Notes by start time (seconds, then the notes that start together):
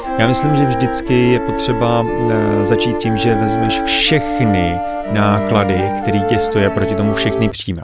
0.00 C4 E4 C5 G5
0.56 A#4
1.04 C#4 A4 A5
2.03 D4 F4
3.02 C#4 E4 G5
4.04 D4 F5
5.03 G3 A#4 E5
5.53 F5
5.77 G5
6.00 A3 A4 F5
6.52 C#4 E5
7.04 G4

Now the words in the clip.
Já myslím, že vždycky je potřeba eh, začít tím, že vezmeš všechny náklady, které tě stojí proti tomu všechny příjmy.